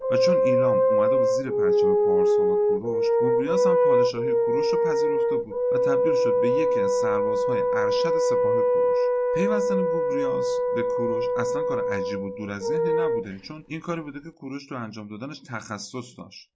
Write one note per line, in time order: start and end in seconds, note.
0.00 1.46 C5
1.46 2.79 G#4
2.83 3.45 A#4
3.45 4.12 B4
4.14 5.47 A#4
5.50 12.60 B4
12.60 13.27 A#4